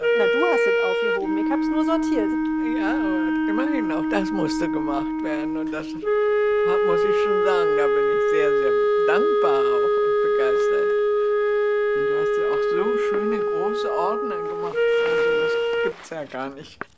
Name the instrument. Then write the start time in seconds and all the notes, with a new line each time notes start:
clarinet
0.00 A#4
1.20 D#4
6.02 G#4
14.73 A#4